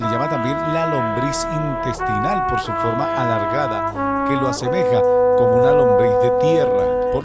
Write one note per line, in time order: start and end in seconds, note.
0.01 1.98 E4
1.98 2.64 F#4
2.65 3.94 E4
3.94 4.60 C#4
4.63 7.21 B3